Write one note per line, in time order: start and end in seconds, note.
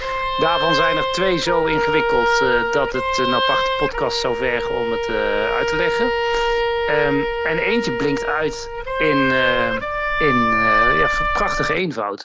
0.00 1.45 C5
1.45 2.93 A#4
2.93 3.91 C5
3.92 8.84 A#4
8.85 9.80 C5
9.80 11.77 D5